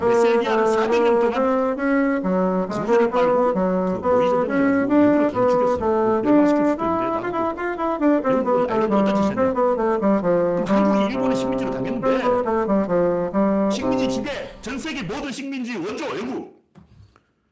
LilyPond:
\new Staff \with { instrumentName = "bassoon" } { \time 4/4 \tempo 4 = 135 ais4 a4 ais4 c'4 | cis'4 fis4 gis8 ais8 b4 | fis4 b4 cis'4 d'4 | b4 a4 d'4~ d'16 e'8.~ |
e'16 f'16 e'8 f'8 e'8 d'8 c'8 b8 a8 | g4 c'8 b8 a8 g8 f4 | g4 c2 c'8 b8 | a8 g8 f4 g4 c4 | }